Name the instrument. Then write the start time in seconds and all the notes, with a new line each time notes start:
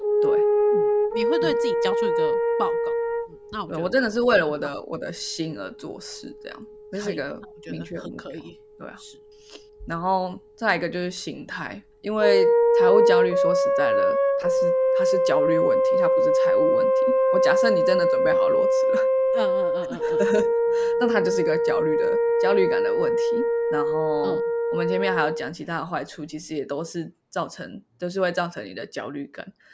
horn
0.00 G#4
1.11 A#4
3.29 G#4
12.20 A#4
13.29 C#5
14.42 C5
19.99 A#4